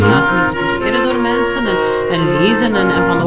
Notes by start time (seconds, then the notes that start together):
0.00 A#3 C#4 F4 A#4
0.26 C4 D#4
0.52 C#4 F4 A#4
0.79 C4 A4 C5
1.07 A#3 A#4 C#5
1.61 D#3 F#4 C5
2.16 F3 F4 A4
2.44 D#4
2.69 A#2 C#4 F4 A#4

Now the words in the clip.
je laten inspireren door mensen en, en lezen en, en van Mhm.